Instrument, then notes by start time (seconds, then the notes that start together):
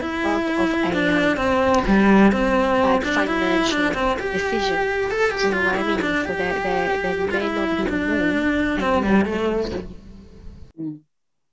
cello
0.00 E4
0.93 D4
1.37 C4
1.87 G3
2.32 C4
3.03 D4
3.26 E4
3.70 D4
3.94 C4
4.19 G4
5.10 A4
5.30 G4
5.52 F4
5.77 E4
6.01 D4
6.25 G4
7.30 F4
7.40 E4
7.89 D4
8.80 C4
9.02 G3
9.25 A3